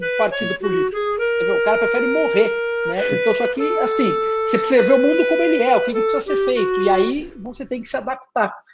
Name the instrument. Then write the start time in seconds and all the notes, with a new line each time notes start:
clarinet
0.00 B4
0.31 C#5
0.60 F#4
0.92 G#4
1.18 A#4
2.97 B4
3.57 A4
4.74 B4
5.92 A4
6.26 G4
6.53 F#4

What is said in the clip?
partido político. O cara prefere morrer, né? Então, só que, assim, você precisa ver o mundo como ele é, o que, que precisa ser feito, e aí você tem que se adaptar.